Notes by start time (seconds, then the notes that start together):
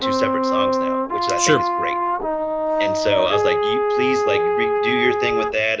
0.00 C4
1.09 F4
2.22 D#4
3.30 G#4